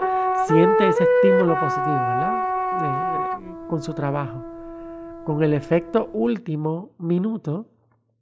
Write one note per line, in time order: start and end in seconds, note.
0.00 0.48 F#4
0.48 0.95 A4
0.95 1.44 B4
1.46 3.38 F#4
3.38 6.26 E4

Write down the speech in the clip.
siente ese estímulo positivo, ¿verdad? con su trabajo. Con el efecto último minuto,